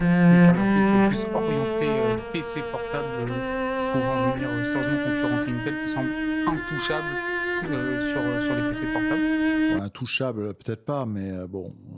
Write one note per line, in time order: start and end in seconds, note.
0.00 0.55 F3
0.57 1.11 G3
1.12 2.18 A3
2.18 3.27 A#3
3.28 4.37 C4
4.38 5.45 D4
5.45 6.55 D#4
6.55 7.64 F4
7.66 8.73 D4
8.73 9.79 D#4